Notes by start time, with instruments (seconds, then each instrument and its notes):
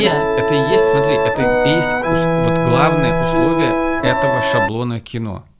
0.00 tuba C#4, trombone E4, horn A4, trumpet A5
0.68 tuba A3, horn C#5
1.33 tuba B3, trombone D#4, horn B4, trumpet F#5
2.02 tuba E3, trombone E4, trumpet G#5
3.32 tuba E4
4.00 tuba C#4, horn C#5, trumpet A5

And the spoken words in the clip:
есть, это и есть, смотри, это и есть вот главное условие этого шаблона кино.